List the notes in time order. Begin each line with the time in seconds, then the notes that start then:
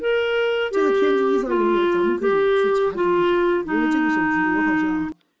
0.00 A#4
0.71 G4
1.47 F4
2.20 G4
2.94 F4
3.64 D#4